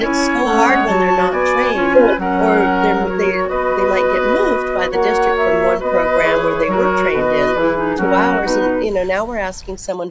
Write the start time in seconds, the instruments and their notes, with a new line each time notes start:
0.00 bassoon C#4, clarinet E4, oboe C#5, flute G#5
0.43 bassoon A3, clarinet C#4, flute F#5
0.69 bassoon G#3
0.86 bassoon F#3, clarinet F#4, flute A5
1.30 bassoon B3, oboe D5, flute G#5
1.74 bassoon C#4, clarinet F4, oboe C#5
1.98 oboe B4
2.18 bassoon F#3, clarinet C#4, oboe A#4, flute F#5
3.05 clarinet F#4, flute C#5
3.48 bassoon B3, oboe B4, flute D#5
4.91 bassoon A#3, oboe C#5, flute F#5
5.37 flute E5
5.79 bassoon B3, oboe B4, flute D#5
6.20 bassoon E3, clarinet G#4, flute C#5
6.67 bassoon F#3, clarinet F#4, oboe A#4
7.12 bassoon B2, oboe B4, flute D#5
7.56 bassoon E3, clarinet E4, flute G#4
7.77 clarinet D#4
7.96 bassoon F#3, clarinet C#4, oboe F#4, flute A#4
8.42 bassoon B2, clarinet D#4, flute B4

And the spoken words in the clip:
it's so hard when they're not trained or they're they they might get moved by the district from one program where they were trained in to ours and you know now we're asking someone